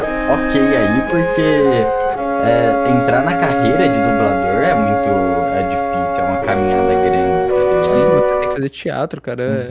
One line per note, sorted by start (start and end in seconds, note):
0.00 1.06 C4
0.00 1.08 D#4
0.00 1.08 D#5
0.00 1.61 G#5
1.06 2.13 G#3
1.06 6.44 G#4
1.06 2.16 C5
1.62 2.16 F#5
2.14 6.42 C#4
2.14 7.49 C#5
2.14 6.45 F5
6.44 7.51 A#3
6.44 8.57 F#4
6.44 7.49 F#5
7.49 8.57 B3
7.49 8.56 B4
7.49 8.56 D5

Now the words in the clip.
ok aí, porque é, entrar na carreira de dublador é muito. É difícil, é uma caminhada grande, tá ligado? Sim, você tem que fazer teatro, cara.